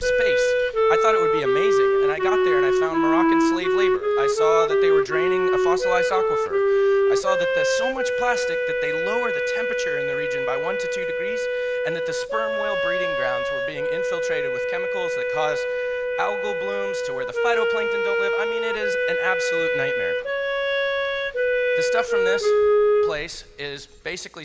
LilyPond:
\new Staff \with { instrumentName = "clarinet" } { \time 4/4 \tempo 4 = 83 b'4 a'4 g'4 fis'4 | e'4 fis'8 gis'8 a'8 g'8 fis'4 | b'8 a'8 g'4 c''4 b'4~ | b'1~ |
b'4 cis''2 b'4~ | b'1 | ais'2 b'2 | cis''4. b'4 ais'8 gis'4 | }